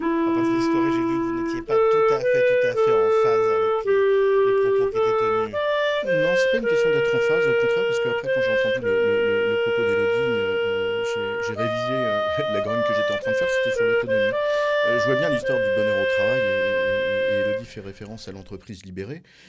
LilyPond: \new Staff \with { instrumentName = "clarinet" } { \time 4/4 \tempo 4 = 109 e'2. a'4 | b'4 a'2 g'4~ | g'4 a'4 d''4 c''4 | ais'2. c''4 |
ais'1~ | ais'4 dis''2 d''4 | c''4 ais'8 c''8 d''2 | c''1 | }